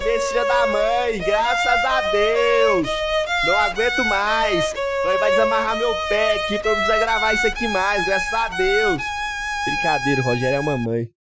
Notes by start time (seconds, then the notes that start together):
0.00 C#5
1.19 D#5
1.43 F5
1.88 D#5
2.35 C#5
2.83 D#5
3.26 F5
3.75 F#5
4.26 D#5
4.75 C#5
5.68 D#5
6.63 E5
7.07 F#5
7.55 G#5
8.51 F#5
8.97 G#5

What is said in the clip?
ver esse filho da mãe. Graças a Deus. Não aguento mais. Vai, vai desamarrar meu pé aqui pra eu não precisar gravar isso aqui mais. Graças a Deus. Brincadeira, o Rogério é uma mãe.